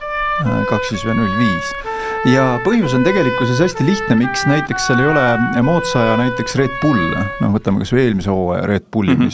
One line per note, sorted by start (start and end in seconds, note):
0.00 0.45 D5
0.45 0.92 B4
0.92 1.84 C#5
1.84 2.77 A4
2.81 3.74 B4
3.74 4.21 A4
4.21 4.68 G4
4.70 5.61 F#4
5.61 6.55 B4
6.56 7.50 C#5